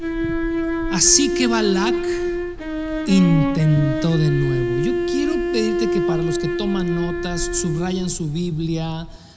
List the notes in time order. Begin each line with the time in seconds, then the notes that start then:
0.00 E4
1.02 F4
2.59 D#4
3.07 C#4
3.57 D#4
4.09 F4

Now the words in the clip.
Así que Balac intentó de nuevo. Yo quiero pedirte que para los que toman notas, subrayan su Biblia,